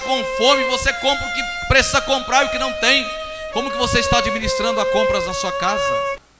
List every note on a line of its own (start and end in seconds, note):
0.00 0.86 C5
0.87 1.75 F5
1.76 3.52 D#5
3.52 4.40 C#5
4.42 5.29 C5
5.29 6.17 C#5